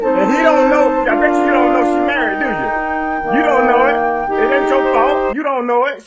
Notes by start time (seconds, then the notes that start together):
0.00 C4 D#4 C5 A5
1.06 D4 F4 A#4 F5
2.12 D#4 G5
3.22 D#3 A#3
4.27 D#4 G4
4.82 C5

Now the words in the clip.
And he don't know, I bet you you don't know she married, do you? You don't know it. It ain't your fault. You don't know it.